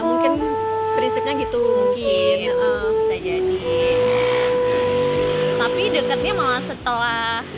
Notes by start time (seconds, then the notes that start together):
0.00 E4
0.37 A4
1.60 B4
2.01 C#5
2.43 B4
2.79 A4
3.21 F#4
3.62 B4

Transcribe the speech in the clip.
Mungkin prinsipnya gitu mungkin. mungkin eh. bisa jadi tapi dekatnya malah setelah